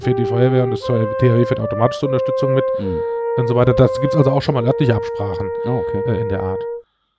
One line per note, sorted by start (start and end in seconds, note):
0.01 0.81 G4
0.81 1.60 C5
1.60 2.01 D5
2.02 2.82 C5
2.82 3.61 A#4
3.61 4.42 C5
4.46 6.84 A#4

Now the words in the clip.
fährt die Feuerwehr und das THW fährt automatisch zur Unterstützung mit Hm. Und so weiter. Das gibt es also auch schon mal örtliche Absprachen Oh, okay. äh, in der Art.